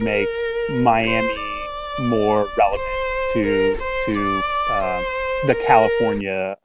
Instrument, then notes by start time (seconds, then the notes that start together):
viola
0.00 A#4
1.06 C5
1.35 D5
2.75 C5
3.44 A#4
3.79 C5
4.14 D5
4.81 C5
5.50 A#4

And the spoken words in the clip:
make Miami more relevant to to um, the California